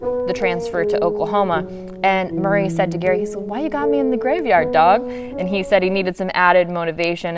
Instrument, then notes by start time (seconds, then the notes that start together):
tuba
0.01 B3
0.38 A#3
0.74 G#3
1.52 F#3
2.28 E3
3.03 G#3
3.78 A3
4.56 B3
5.31 C#4